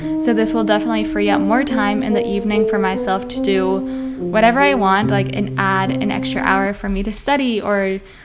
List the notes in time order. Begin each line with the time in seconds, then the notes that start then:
0.00 D#4
1.25 D4
1.69 C4
2.09 A#3
2.52 A3
2.93 B3
3.34 C4
4.18 F3
4.57 G3
5.01 C3
5.84 C4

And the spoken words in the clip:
So this will definitely free up more time in the evening for myself to do whatever I want, like and add an extra hour for me to study or